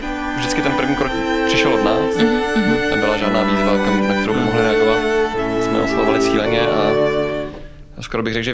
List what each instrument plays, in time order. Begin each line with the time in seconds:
0.00 cello B3, viola D4, violin B4 G5
1.06 cello C4, viola E4, violin A4
2.12 cello D4, viola D4, violin F#5
3.21 cello G3, violin B4 E5
3.74 violin F#5
4.01 violin G5
4.27 cello A3, violin A4 F#5
5.33 cello A2, viola C#4, violin E5
5.88 violin G4
6.43 cello D3, viola A3, violin F#4 D5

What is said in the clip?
vždycky ten první krok přišel od nás. Mm-hmm. Nebyla žádná výzva, kam, na kterou by mm. mohli reagovat. My jsme oslovovali cíleně a skoro bych řekl, že